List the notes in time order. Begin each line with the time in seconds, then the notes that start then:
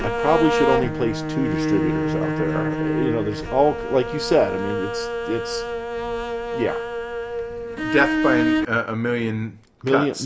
0.00 A#3
0.82 D#3
3.44 A#3
7.77 D#4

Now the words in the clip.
I probably should only place two distributors out there. You know, there's all like you said. I mean, it's it's yeah. Death by an- uh, a million million cuts.